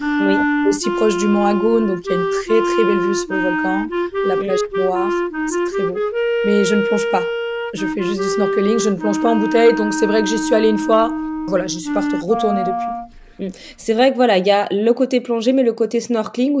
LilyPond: \new Staff \with { instrumentName = "clarinet" } { \time 4/4 \tempo 4 = 147 d'2 f'2~ | f'4 g'4 f'2 | dis'4. f'8 g'4 gis'8 g'8 | f'4 dis'8 f'8 g'8 gis'8 ais'4~ |
ais'2. dis'8 f'8 | g'2 dis'2~ | dis'1~ | dis'4 d'4 ais2 | }